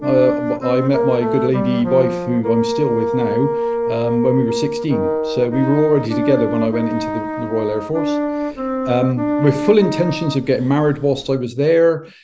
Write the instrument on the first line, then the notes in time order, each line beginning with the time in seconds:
bassoon
0.00 D4
0.60 C4
0.91 A#3
1.19 A3
1.53 G3
1.83 F3
2.42 A#3
4.88 D#3
5.50 D#4
6.08 D4
6.70 D#4
7.92 D4
8.55 C4
9.15 D4
9.79 D#4